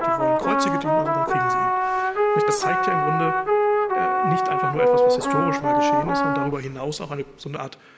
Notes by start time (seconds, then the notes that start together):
0.00 E4
0.19 D#4
0.43 C#4
0.84 D#4
1.05 E4
1.29 F#4
2.15 G#4
2.61 F#4
3.46 G#4
3.89 F#4
4.75 B3
5.23 C#4
5.62 D4
6.08 C#4